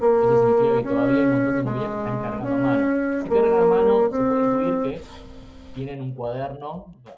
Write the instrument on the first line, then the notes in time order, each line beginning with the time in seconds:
bassoon
0.00 A#3
0.82 C#4
1.64 G#3
2.41 C#4
3.29 A#3
4.10 C4